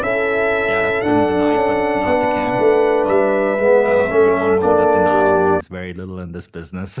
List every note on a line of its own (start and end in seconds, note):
0.00 1.02 C#4
0.00 1.03 E4
0.00 2.06 A4
0.00 1.01 E5
1.01 1.53 D4
1.01 3.58 D4
1.01 3.04 F#5
1.53 2.04 C#4
2.06 2.57 B3
2.06 4.11 B4
2.58 3.08 A3
3.08 3.58 G3
3.08 4.61 E5
3.58 4.09 G#3
3.58 4.08 B3
4.08 4.61 A3
4.08 4.59 C#4
4.08 5.09 A4
4.59 5.61 A#3
4.59 5.61 D4
4.59 5.61 D5
5.09 5.60 G4